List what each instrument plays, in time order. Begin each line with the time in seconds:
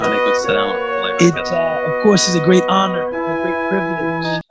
0.00 tuba B3, trombone F#4, horn B4, trumpet D#5
0.43 tuba A#3, trumpet C#5, horn C#5
0.67 horn B4
0.87 horn C#5
1.32 tuba B3, horn B4, trumpet D#5
3.11 tuba E4, trombone E4, trumpet G#5
3.98 tuba E3
4.22 trombone D#4